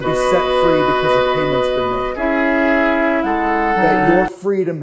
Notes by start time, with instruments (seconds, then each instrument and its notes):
0.00 bassoon B3, clarinet F#4, oboe B4, flute D#5
2.15 bassoon C#4, clarinet E4, oboe G#4, flute E5
3.22 bassoon G#3, oboe A4, flute F#5
3.74 bassoon F#3, clarinet D#4